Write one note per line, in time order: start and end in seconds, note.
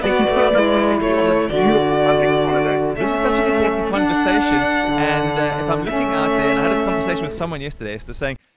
0.00 0.24 B3
0.00 0.51 F#4
0.00 0.97 B4
0.00 0.99 D5
0.29 0.53 A3
0.52 1.00 G#3
0.52 1.50 E4
0.97 1.49 A3
0.97 7.31 A4
0.97 1.49 C#5
1.49 2.96 D3
1.49 2.95 F#4
1.49 2.95 D5
2.95 3.93 A3
2.95 3.92 C#4
2.95 3.92 E5
3.92 5.86 D4
3.92 4.87 D4
3.92 5.85 F#5
4.87 5.85 D3
5.85 7.36 A3
5.85 7.32 C#4
5.85 7.32 E5